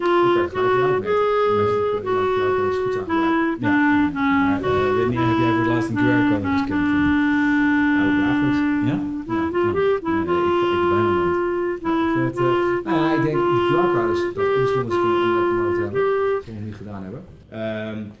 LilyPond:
\new Staff \with { instrumentName = "clarinet" } { \time 4/4 \tempo 4 = 117 f'4 fis'4 gis'2 | fis'2 e'4 d'4 | cis'4 fis'4 e'4. d'8~ | d'8 cis'8 d'2.~ |
d'2 e'8 f'8 g'8 e'8 | f'2. e'4 | f'4 e'4 f'2 | g'4 f'2 g'4 | }